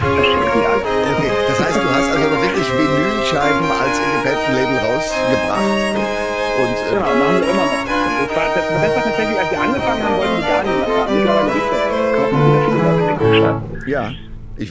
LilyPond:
<<
  \new Staff \with { instrumentName = "violin" } { \time 4/4 \tempo 4 = 141 cis''2 dis''2 | f''2 e''2 | f''8 g''8 gis''4 g''2 | gis''4 ais''4 gis''2~ |
gis''8 e''4 ais''4 gis''4 g''8~ | g''1 | f''4 dis''4 d''4 e''8 d''8 | c''4 b'2 a'4 | }
  \new Staff \with { instrumentName = "violin" } { \time 4/4 gis'4 ais'4 gis'8 ais'8 c''4 | cis''4 ais'4 c''2 | ais'1 | c''4 cis''4 c''2~ |
c''8 gis'4 cis''4 b'8 ais'4~ | ais'2. dis''4~ | dis''8 d''8 g'8 a'8 b'2~ | b'8 a'4. gis'4 e'4 | }
  \new Staff \with { instrumentName = "trombone" } { \time 4/4 f'2 dis'4 gis'4~ | gis'4 g'8 f'8 g'2 | f'2 dis'2~ | dis'1~ |
dis'8 cis'4 e'4 f'4 dis'8~ | dis'2~ dis'8 f'8 dis'8 d'8 | c'8 d'8 dis'8 f'8 g'8 f'8 e'4~ | e'4 f'4 e'8 d'8 cis'4 | }
  \new Staff \with { instrumentName = "double bass" } { \time 4/4 cis'8 c'8 ais4 c'4 gis4 | cis'2 c'2 | cis'4 d'4 dis'2 | c'4 g4 gis2~ |
gis8 cis'2 d'4 dis'8~ | dis'8 dis4 dis'4 d'8 c'8 ais8 | a8 b8 c'4 g4 gis4 | a4 d4 e4 a,4 | }
>>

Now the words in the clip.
verschicke die alle. Okay, das heißt, du hast also noch richtig Vinylscheiben als Independent Label rausgebracht. Und, äh, genau, machen wir immer noch. Das war, das, das war tatsächlich, als wir angefangen haben, wollte die gar niemand haben. Mittlerweile geht es ja wieder. Jetzt kaufen wir wieder viele Leute Vinylscheiben. Ja, ich